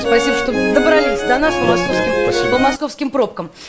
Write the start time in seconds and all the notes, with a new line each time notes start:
0.00 A#3 C#4 C#5 F#5
0.48 C4 D#4 G#4 G#5
0.73 F#5
0.93 C#4 F5
1.18 D#4 F#5
1.42 F4 C#5 G#5
1.64 F3
1.86 F#3 D#4 C5
2.11 G#3 F4
2.30 A#3 C#5 F#5
2.54 C4 D#4 D#5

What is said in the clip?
Спасибо, что добрались до нас по московским, по московским пробкам.